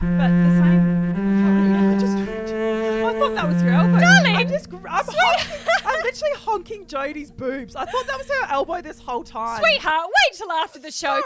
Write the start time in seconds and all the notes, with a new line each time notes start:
0.00 F3
1.14 G3
2.25 A3
3.41 F3
4.53 A#3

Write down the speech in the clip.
But the same. Sorry, I just. I thought that was your elbow, Darling! I'm just. I'm, honking, I'm literally honking Jodie's boobs. I thought that was her elbow this whole time. Sweetheart, wait till after the show.